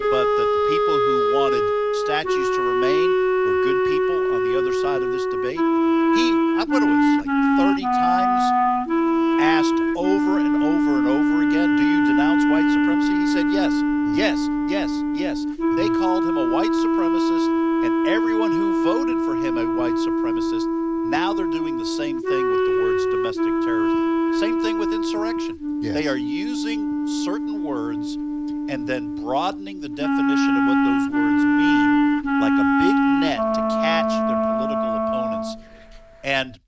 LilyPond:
\new Staff \with { instrumentName = "clarinet" } { \time 4/4 \tempo 4 = 54 gis'2 fis'2~ | fis'4 e'4 d'8 cis'8 b4 | e'4 d'2.~ | d'2 e'2~ |
e'1 | fis'4 e'2 d'4~ | d'2. cis'4 | d'4 cis'4 a2 | }